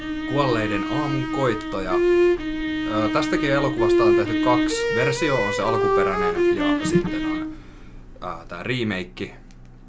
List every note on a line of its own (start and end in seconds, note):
0.00 1.87 D#4
1.90 2.37 F4
2.38 3.77 D#4
3.77 4.24 F4
4.25 4.70 D#4
4.70 5.16 A#4
5.16 5.63 B4
5.65 6.12 G4
6.12 6.35 G#4
6.36 6.57 F4
6.57 6.79 D4
6.79 6.91 D#4
6.91 7.02 F4
7.06 7.53 D#4